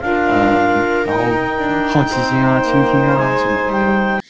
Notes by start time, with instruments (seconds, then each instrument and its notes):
0.00 double bass D4, saxophone F4, viola A#4, clarinet F5
1.04 saxophone D#4, double bass D#4, clarinet G5
1.57 double bass D4
2.11 double bass C4, viola C5
2.64 double bass A#3
3.17 double bass G#3, clarinet G#5
3.69 double bass G3, clarinet G5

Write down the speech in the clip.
呃，然后好奇心啊、倾听啊什么的，对吧？